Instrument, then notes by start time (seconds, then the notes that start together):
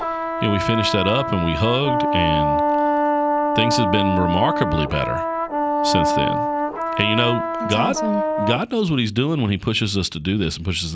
trombone
0.00 E4
1.83 D4
4.90 E4
5.50 D4
6.76 E4
7.94 D#4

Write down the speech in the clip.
you know we finished that up and we hugged, and things have been remarkably better since then. And you know, God awesome. God knows what He's doing when He pushes us to do this and pushes us